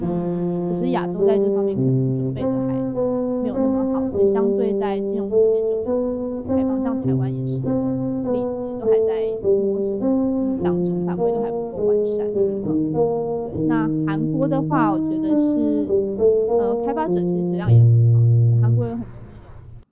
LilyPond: \new Staff \with { instrumentName = "tuba" } { \time 4/4 \tempo 4 = 102 f2 g4 c4 | c'4 b4 c'4 g4~ | g4 a4 b4 c'4 | c4 c'4 b4 a4 |
g4 c'4 f4 ais4 | gis4 g8 dis8 ais4 dis4~ | dis4 dis'4 d'4 g8 a8 | ais4 f4 ais,2 | }